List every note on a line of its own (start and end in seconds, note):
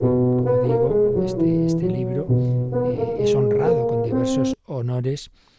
0.01 0.45 B2
0.45 0.67 B3
0.68 0.88 A#3
0.88 1.11 G#3
1.15 1.37 F#3
1.37 1.81 E3
1.81 2.27 F#3
2.28 2.72 B2
2.72 2.94 B3
2.97 3.17 A#3
3.17 3.63 G#3
3.64 4.09 A#3
4.11 4.54 C4